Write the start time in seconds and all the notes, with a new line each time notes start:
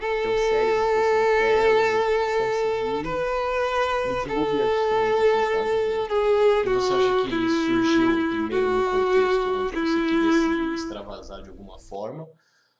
0.00 A4
3.04 B4
4.28 A4
6.08 G#4
6.66 F#4
7.31 E4
8.50 F#4
9.74 E4